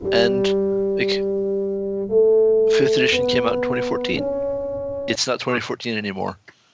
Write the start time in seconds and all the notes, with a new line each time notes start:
0.02 G3
2.08 A3
3.11 B3
4.15 C#4